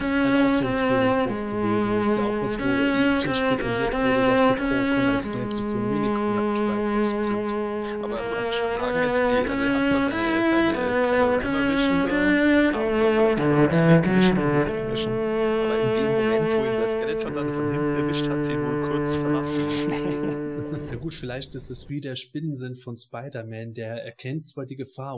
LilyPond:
\new Staff \with { instrumentName = "cello" } { \time 4/4 \tempo 4 = 92 cis'4 c'4 gis2 | cis'4 c'8 ais8 c'4 cis'4 | gis1~ | gis8 ais4 b4 cis'4 e'8~ |
e'8 b4 cis'4 d'4 a8~ | a8 d8 e8 fis8 d8 a4.~ | a2~ a8 d4.~ | d1 | }